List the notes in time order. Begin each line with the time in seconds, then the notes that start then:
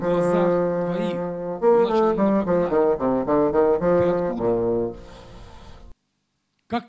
0.00 F3
1.60 A#3
1.87 A3
2.16 G3
2.45 F3
2.69 D#3
2.98 C3
3.26 D3
3.52 D#3
3.79 F3
4.37 A#2